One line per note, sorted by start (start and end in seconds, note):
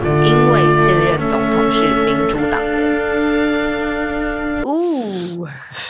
0.00 1.17 D3
0.00 1.18 A3
0.00 1.15 F4
0.00 1.19 D5
1.17 2.32 A3
1.17 2.33 C#4
1.17 4.64 A4
1.17 2.35 E5
2.33 4.64 D4
2.33 4.64 F5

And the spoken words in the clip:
因为现任总统是民主党人。哦，